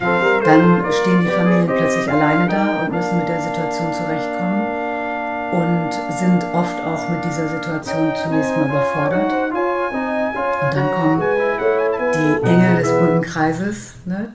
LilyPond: <<
  \new Staff \with { instrumentName = "trumpet" } { \time 4/4 \tempo 4 = 145 f''4 c''4 d''2 | dis''4 f''4 g''4 f''4~ | f''1~ | f''1~ |
f''2. g''4 | gis''2 fis''4 gis''4~ | gis''2 ais''4 gis''4 | fis''8 gis''16 a''16 gis''4 fis''4 e''4 | }
  \new Staff \with { instrumentName = "horn" } { \time 4/4 a'8 ais'8 c''8 a'8 ais'4 d''4 | c''4 ais'2.~ | ais'1~ | ais'1~ |
ais'1 | c''4 cis''4. c''8 cis''4 | dis''4 cis''2 b'4 | cis''4 b'8 a'4 gis'4. | }
  \new Staff \with { instrumentName = "trombone" } { \time 4/4 c'4 f'2 g'8 gis'8 | g'4 f'4 dis'4 d'4~ | d'1~ | d'1~ |
d'2. dis'4~ | dis'4 f'4 fis'4 f'4 | dis'4 f'4 fis'4. e'8~ | e'2 dis'4 b4 | }
  \new Staff \with { instrumentName = "tuba" } { \time 4/4 f8 g8 a8 f8 ais4 b4 | c'4 d'4 dis'4 ais4~ | ais1~ | ais1~ |
ais2. cis'4 | c'4 cis'4 dis'4 f'4 | c'4 cis'4 fis4 gis4 | a4 b4 b,4 e4 | }
>>